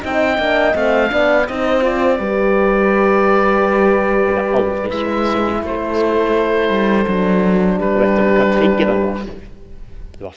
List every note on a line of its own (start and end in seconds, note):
0.00 0.38 C4
0.00 0.36 D#4
0.00 1.12 D#5
0.00 0.76 G5
0.37 0.74 A#3
0.37 0.73 D4
0.73 1.11 A3
0.73 1.08 C4
0.73 1.47 F5
1.08 1.48 B3
1.08 1.45 D4
1.08 1.48 D5
1.47 2.19 C4
1.47 1.81 D#4
1.47 2.19 C5
1.47 1.83 D#5
1.81 2.17 F4
1.81 4.89 D5
2.18 4.90 G3
2.18 4.88 G4
2.18 5.62 B4
4.88 5.62 G#3
4.88 7.05 E4
4.88 5.61 E5
5.62 6.69 A3
5.62 7.76 A4
5.62 7.80 C5
6.69 7.05 G3
7.07 7.80 F#3
7.07 9.24 D4
7.76 9.26 G3
7.76 9.20 G4
7.76 9.24 B4